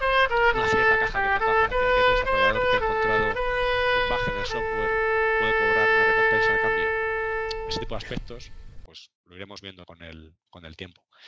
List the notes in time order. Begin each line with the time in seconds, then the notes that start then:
0.00 C5
0.30 A#4
0.54 A4
1.14 G4
1.39 A4
1.71 B4
2.25 C5
2.54 B4
2.80 A4
3.35 B4
4.49 A4